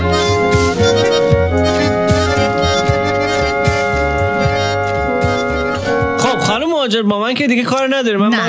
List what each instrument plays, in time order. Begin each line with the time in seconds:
0.00 tuba C#4, trombone F4, horn G#4, trumpet F5
0.40 tuba C4
0.72 tuba A#3, trombone A#4, horn C#5
0.78 trumpet F#5
1.50 tuba C4, trombone G#4, horn D#5
2.25 tuba C#4, horn C#5, trumpet F5
5.06 tuba B3
5.82 tuba A#3, trombone C#4, trumpet F#5